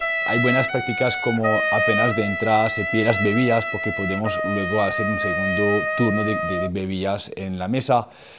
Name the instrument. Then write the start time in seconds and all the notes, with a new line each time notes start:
trumpet
0.00 E5
0.68 F#5
1.43 D#5
2.10 E5
4.24 D#5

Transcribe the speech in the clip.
Hay buenas prácticas como apenas de entrada se pide las bebidas porque podemos luego hacer un segundo turno de, de, bebidas en la mesa.